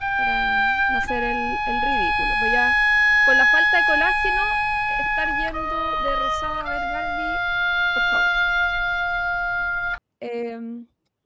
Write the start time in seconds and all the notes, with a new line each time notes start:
0.00 G5
1.07 G#5
5.53 D#5
6.64 F5